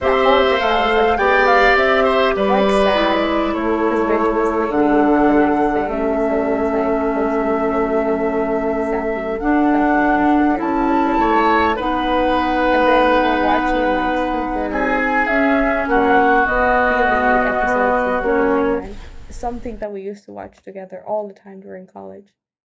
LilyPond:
<<
  \new Staff \with { instrumentName = "flute" } { \time 4/4 \tempo 4 = 102 e''4 f''4 g''8 f''8 e''4 | d''2 cis''2 | fis''2 e''2~ | e''1 |
fis''2 a''2 | fis''1~ | fis''4 gis''4 e''4 fis''4 | dis''2. cis''4 | }
  \new Staff \with { instrumentName = "oboe" } { \time 4/4 c''2 d''4. c''8 | b'2 a'2~ | a'1~ | a'1~ |
a'2. cis''4 | b'1~ | b'4 gis'2 fis'4~ | fis'1 | }
  \new Staff \with { instrumentName = "clarinet" } { \time 4/4 g'4 a'4 g'2~ | g'4 e'2. | d'2 cis'2~ | cis'1 |
d'2 e'2 | dis'1~ | dis'2 cis'2 | b2. cis'4 | }
  \new Staff \with { instrumentName = "bassoon" } { \time 4/4 c'4 a4 b4 c'4 | g4 gis4 a2 | d2 a2~ | a1 |
d'2 cis'4 a4 | b1~ | b4 c'4 cis'4 ais4 | b4 b,4 b4 ais4 | }
>>